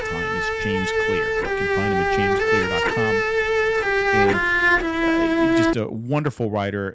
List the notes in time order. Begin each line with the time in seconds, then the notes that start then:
0.00 A4
1.45 G4
2.39 A4
2.63 A#4
2.89 A4
3.82 G4
4.32 F4
4.81 E4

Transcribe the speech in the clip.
time is James Clear. You can find him at jamesclear.com. And uh, just a wonderful writer.